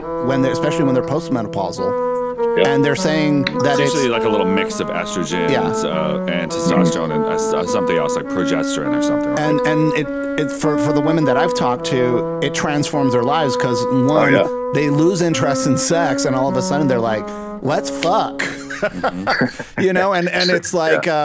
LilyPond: \new Staff \with { instrumentName = "bassoon" } { \time 4/4 \tempo 4 = 102 e2. b4 | ais4 fis4 b4 a4 | gis4 a4 fis4 e4 | a4 b4 cis'4 d'4 |
b4 cis'4 d'4 b4 | e2 b2~ | b2 c'4 cis'4 | fis4 gis4 cis2 | }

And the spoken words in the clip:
when they especially when they're postmenopausal Yep. And they're saying that it's usually like a little mix of estrogen yeah. uh, and testosterone mm-hmm. and uh, something else like progesterone or something. Right? And and it, it for for the women that I've talked to, it transforms their lives because one, oh, yeah. they lose interest in sex, and all of a sudden they're like, let's fuck mm-hmm. you know and and it's like yeah.